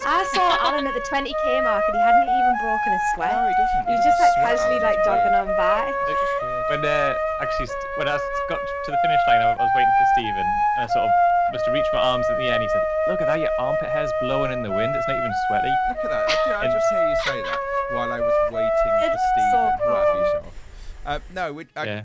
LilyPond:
\new Staff \with { instrumentName = "flute" } { \time 4/4 \tempo 4 = 94 cis''2 dis''4 f''8 fis''8 | gis''4 fis''4 f''4 dis''4 | f''8 dis''8 cis''4 dis''2 | cis''2 f''4 g''4 |
gis''4 f''4 dis''2~ | dis''2. e''4 | fis''4 dis''4 e''4 cis''4~ | cis''8 d''8 e''4 fis''4 d''4 | }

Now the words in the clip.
I saw Alan at the 20k mark and he hadn't even broken a sweat. No, he doesn't. He was doesn't just like sweat, casually Alan. like It's jogging weird. on by. It's just weird. When uh, actually, st- when I got to the finish line, I I was waiting for Stephen, and I sort of must have reached my arms in the air and he said, Look at that, your armpit hair's blowing in the wind. It's not even sweaty. Look at that. I, I just hear you say that while I was waiting It's for so Stephen. Whatever you calm. show off. Uh, no, it, I, Yeah.